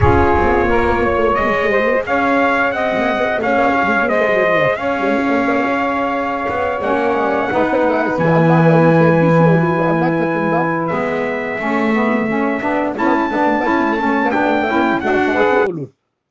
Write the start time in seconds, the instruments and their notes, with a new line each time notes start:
0.00 double bass C#4, saxophone F4 G#4, trumpet C#5
0.36 double bass C4
0.68 double bass A#3, saxophone A#4
1.02 saxophone C#5
1.33 double bass G#3, saxophone G#4, trumpet D#5
1.70 saxophone C5
2.06 double bass C#4, saxophone C#5, trumpet F5
2.71 double bass C4, saxophone D#5, trumpet F#5
3.41 double bass C#4, saxophone C#5, trumpet F5
4.08 double bass G#3, saxophone C5, trumpet D#5
4.76 double bass C#4, saxophone C#5, trumpet F5
6.49 double bass B3
6.81 double bass A#3, saxophone C#4, trumpet F#5
7.51 double bass B3, saxophone D#4 B4
8.18 double bass E3, saxophone E4, trumpet G#5
10.87 double bass G#3, saxophone B3, trumpet E5
11.58 double bass A3, saxophone C#4 A4
11.93 saxophone B3
12.29 saxophone C#4
12.61 double bass B3, saxophone D4
12.95 double bass C#4, saxophone E4, trumpet A5
13.30 double bass B3, saxophone D4
13.63 double bass C#4, saxophone E4
13.97 double bass A3, saxophone C#4
14.31 double bass B3, saxophone D4, trumpet G5
14.67 double bass C#4, saxophone E4
15.00 double bass D4, saxophone F#4, trumpet F#5
15.32 saxophone G#4 B4